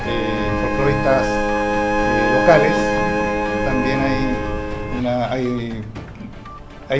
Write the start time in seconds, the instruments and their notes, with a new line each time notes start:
0.00 cello G#3, viola D#4, violin C5 G#5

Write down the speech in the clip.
eh, folcloristas eh, locales, también hay hay,